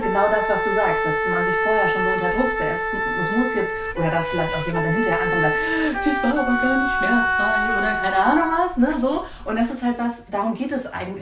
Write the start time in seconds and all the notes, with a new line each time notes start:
0.00 A4
3.95 B4
4.73 A4
5.93 G4
6.35 F#4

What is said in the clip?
Genau das, was du sagst, dass man sich vorher schon so unter Druck setzt. Es muss jetzt, oder dass vielleicht auch jemand dann hinterher ankommt und sagt, das war aber gar nicht schmerzfrei oder keine Ahnung was. Ne? So. Und das ist halt was, darum geht es eigentlich.